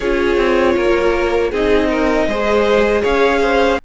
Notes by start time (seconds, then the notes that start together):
0.00 C#4 F4 G#4 C#5
0.37 C4
0.75 A#3 A#4
1.50 C4 D#4 G#4 D#5
1.89 A#4
2.27 G#3 G#4 C5
3.01 C#4 C#5 F5
3.41 C5